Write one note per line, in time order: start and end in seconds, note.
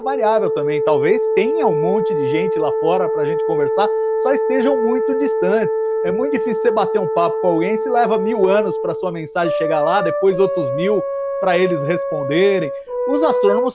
0.00 9.42 A4
9.42 10.27 D5
10.29 12.86 C#5
12.86 13.72 B4